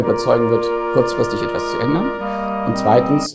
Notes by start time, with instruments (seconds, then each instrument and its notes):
0.00 bassoon A#3, clarinet F4, oboe A#4, flute D5
1.11 bassoon G#3
2.18 bassoon G3, clarinet A#3, flute D#5
2.72 clarinet C4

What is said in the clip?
überzeugen wird, kurzfristig etwas zu ändern. Und zweitens